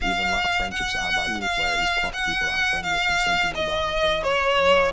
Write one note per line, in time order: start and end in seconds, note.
0.01 0.71 F5
0.71 1.41 F#5
1.41 2.11 F5
2.13 2.82 F#5
2.82 3.53 F5
3.55 4.23 D#5
4.23 4.91 C#5